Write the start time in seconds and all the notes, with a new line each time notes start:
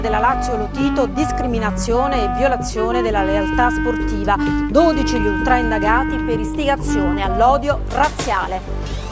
0.00 B3
0.71 C#4
1.11 B3
1.50 F#3
1.91 B3
2.73 F#4
2.88 F4
3.12 D#4
4.32 D4
4.71 D#4
6.83 D4
7.24 A#3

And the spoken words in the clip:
della Lazio Lotito discriminazione e violazione della lealtà sportiva. 12 gli ultraindagati per istigazione all'odio razziale.